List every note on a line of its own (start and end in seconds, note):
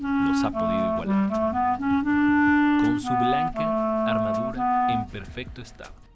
0.00 0.50 C#4
0.51 1.02 A3
1.03 1.28 G3
1.28 1.52 A3
1.52 1.77 B3
1.78 2.02 C#4
2.02 3.01 D4
3.01 3.52 B3
3.52 4.53 A3
4.54 5.05 B3